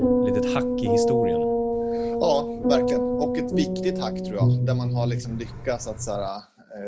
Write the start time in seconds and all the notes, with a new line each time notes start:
0.00 B3
0.85 A#3
2.63 B3
3.51 F#3
4.39 B2